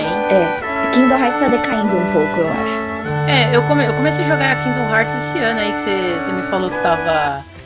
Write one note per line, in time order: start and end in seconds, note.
0.00 0.62 B3
0.00 0.61 D4
0.00 0.62 B4
0.00 0.61 G5
0.61 1.22 C#4
0.61 1.22 E4
0.61 1.83 A4
0.61 1.22 E5
1.22 1.83 D4
1.22 2.45 D4
1.22 1.82 F#5
1.83 2.44 G3
1.83 2.43 B4
1.83 3.04 E5
2.44 3.04 A3
2.44 3.06 C#4
2.44 6.70 A4
3.04 5.46 D3
3.04 7.28 D4
3.04 6.67 F#5
5.50 6.07 D4
6.07 6.67 C#4
6.69 7.28 B3
6.69 7.28 B4
6.69 7.28 G#5